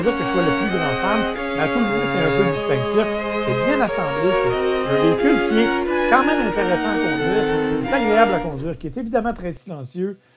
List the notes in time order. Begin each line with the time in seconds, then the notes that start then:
0.00 A#3 C#4 C#5 F#5
0.68 C4 G#4 D#5
1.35 C#4 C#5 F5
1.88 C#3
2.53 G#3 D#5
3.17 C5
3.85 A#3 A#4 C#5
4.19 F#4
4.49 C4 D#5
4.85 G#4
5.17 C#4 F4 F5
5.48 F#5
5.54 A#4
5.85 D4 B4 G#5
6.19 A#4
6.53 A#3 D#4 F#5
7.15 D#3 C4 A4
7.82 D4 A#4 F5
7.90 A#3